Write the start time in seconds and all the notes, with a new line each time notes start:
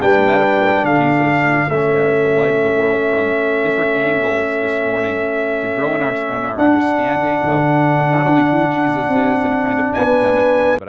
0.00 G3 D4 B4 G5
0.84 D3 A4 F5
1.68 A3 C#4 E5
6.55 D4 F#5
7.43 D3
8.25 D4
9.08 C4
9.93 B3 B4 G#5